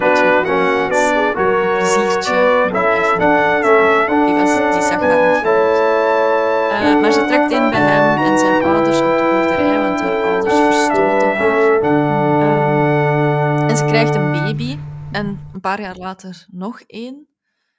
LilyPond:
<<
  \new Staff \with { instrumentName = "trumpet" } { \time 4/4 \tempo 4 = 132 b'4 fis''4 d''4 cis''4~ | cis''4 d''4 e''4 fis''4 | e''4 fis''2 gis''4 | a''2. fis''4~ |
fis''8 g''8 a''4 ais''4 g''4~ | g''2. fis''4 | e''2 fis''2~ | fis''1 | }
  \new Staff \with { instrumentName = "horn" } { \time 4/4 fis'2~ fis'8 gis'8 ais'4~ | ais'4 b'4 a'2~ | a'2. b'4 | cis''2. a'4 |
d''8 cis''8 d''4 b'2~ | b'2 a'2 | b'4 a'2.~ | a'1 | }
  \new Staff \with { instrumentName = "trombone" } { \time 4/4 d'4 cis'4 d'4 fis'4~ | fis'2 e'4 d'4 | cis'4 d'2. | e'2. d'8 cis'8 |
d'8 e'8 fis'2 e'4~ | e'2. d'4~ | d'4 cis'4 d'2~ | d'1 | }
  \new Staff \with { instrumentName = "tuba" } { \time 4/4 b4 ais4 b4 fis4~ | fis4 b4 cis'4 d'4 | a4 d'4 cis'4 b4 | a2. d'4~ |
d'4 d4 dis'4 e'4~ | e'4 d'4 cis'4 d'4 | g4 a4 d2~ | d1 | }
>>